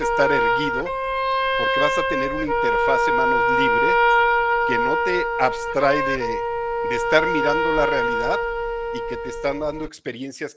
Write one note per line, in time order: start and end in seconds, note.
0.00 0.82 A#4
0.84 2.47 C5
2.47 5.76 A#4
5.77 6.18 C5
6.19 9.89 A#4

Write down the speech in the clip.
estar erguido porque vas a tener una interfase manos libres que no te abstrae de, de estar mirando la realidad y que te están dando experiencias